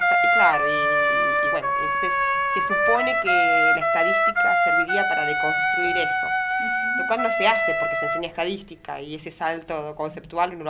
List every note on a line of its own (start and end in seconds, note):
0.00 0.52 F5
0.52 1.60 D5
1.62 2.69 C#5
2.69 2.96 D5
2.97 3.24 E5
3.26 3.80 F5
3.80 4.34 E5
4.35 4.87 F5
4.87 7.17 F#5
7.17 8.25 E5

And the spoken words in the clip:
y claro, y, y bueno, y entonces se supone que la estadística serviría para deconstruir eso, lo cual no se hace porque se enseña estadística y ese salto conceptual uno lo